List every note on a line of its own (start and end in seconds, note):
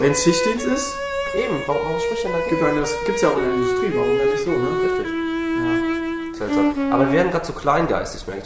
0.00 0.56 B4
0.57 1.68 C#5
1.68 2.25 A#4
2.25 2.81 B4
2.82 3.36 A#4
3.36 3.90 F#4
3.90 4.46 G#4
4.48 5.04 F#4
5.04 6.44 E4
6.47 6.74 D4
6.74 7.30 C#4